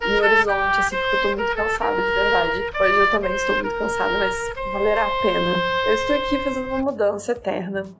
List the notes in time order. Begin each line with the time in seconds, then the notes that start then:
0.00 A#4
0.21 A4
0.47 G4
0.91 C5
1.37 A#4
1.55 A4
1.80 A#4
2.73 D5
3.22 C5
3.63 A#4
4.56 C5